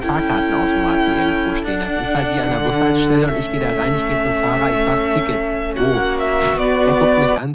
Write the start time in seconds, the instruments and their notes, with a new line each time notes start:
0.00 cello C#4, viola E4, violin A4 G5
1.62 cello D4, viola D4, violin F#5
2.47 cello D3
3.27 cello A3, viola C#4, violin E5
5.75 cello A#3, violin F#4 F#5
6.19 violin E5
6.55 cello B3, viola B3, violin D5